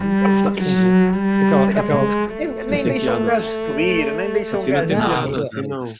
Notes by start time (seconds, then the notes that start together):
0.00 G3
0.60 F#3
1.13 G3
1.73 G#3
2.29 A3